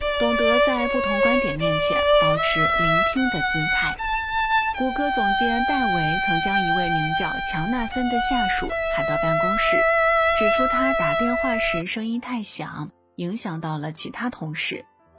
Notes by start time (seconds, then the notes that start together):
0.00 D5
0.77 C#5
1.60 D5
2.36 E5
3.16 F#5
3.98 A5
4.74 G5
7.91 F#5
8.69 E5